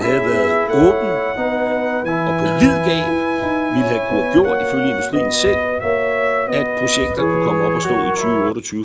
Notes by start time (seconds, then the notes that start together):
0.00 C#4 E4 G#4 E5
0.32 B3
0.66 A3 C#5 F#5
1.36 B3 D#4 B4
2.03 E3 E4 G#5
3.07 E4
3.41 D#4
3.74 C#4 C#5
4.10 B3
4.43 A#3 F#4 F#5
5.12 B3 B4 D#5
5.80 A#3 C#5 E5
6.47 B3 B4 D#5
7.17 E3 G#4 C#5
7.83 F#3 F#4 A#4
8.18 E4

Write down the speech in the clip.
havde været åben og på vid gab, ville have kunne have gjort, ifølge industrien selv, at projekter kunne komme op og stå i 2028